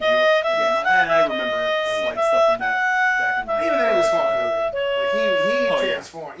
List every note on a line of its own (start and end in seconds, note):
0.01 0.43 D#5
0.43 0.84 E5
0.84 1.05 F#5
1.08 1.28 E5
1.28 2.13 D#5
2.15 2.58 E5
2.59 3.44 F#5
3.46 4.72 E5
4.72 5.99 C#5